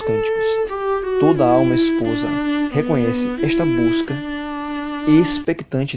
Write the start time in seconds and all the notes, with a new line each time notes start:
0.00 A4
0.69 G4
1.03 F#4
1.35 E4
2.04 D4
2.70 B3
3.37 E4
4.07 D4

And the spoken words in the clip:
Cânticos. Toda alma esposa reconhece esta busca expectante